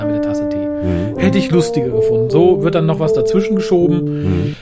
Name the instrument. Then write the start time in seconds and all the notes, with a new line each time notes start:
tuba
0.00 D4
1.15 C4
1.51 A#3
1.90 A3
2.28 G3
3.03 A3
3.80 D3